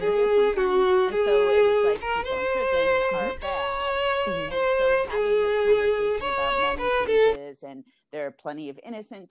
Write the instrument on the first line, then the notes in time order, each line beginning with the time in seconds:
violin
0.00 G#4
0.56 F#4
1.11 G#4
2.00 A#4
2.24 C5
3.41 C#5
4.50 C5
5.10 G#4
6.20 C#5
6.78 B4
7.06 A4